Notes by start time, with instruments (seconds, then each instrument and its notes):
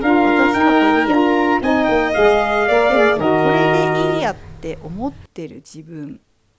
0.00 tuba D4, saxophone F4, violin A#4, trumpet F5
0.53 saxophone D#4, tuba D#4, trumpet G5
1.06 tuba D4, saxophone F4, trumpet A#5
1.61 tuba C4, saxophone D#4, violin D#5, trumpet G#5
1.84 tuba A#3, trumpet G5
2.13 tuba G#3, saxophone G#4, trumpet F5
2.67 tuba A#3, saxophone A#4, violin D5
2.92 saxophone G#4
3.16 tuba D#3, saxophone F#4, violin A#4, trumpet D#5